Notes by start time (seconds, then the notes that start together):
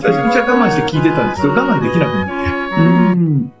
0.00 C#4 G#4 C#5 F5
0.24 B3
0.45 A#3 C#4 F#5
0.66 D#4
0.91 G#3 F4 B4 G#5
1.35 F#3 F#4 A#4 A#5
1.80 B3 D#5 G#5
2.25 C#4 F4 C#5
2.70 F#3 F#4 A#5
2.94 F4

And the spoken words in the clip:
最初のうちは我慢して聞いてたんですけど、我慢できなくなって。うん。